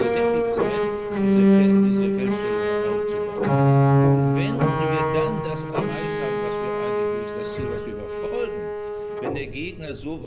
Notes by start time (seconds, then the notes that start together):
0.00 A#3
0.60 G#3
1.15 G3
2.30 G#3
3.46 C#3
4.61 D#3
5.79 G#3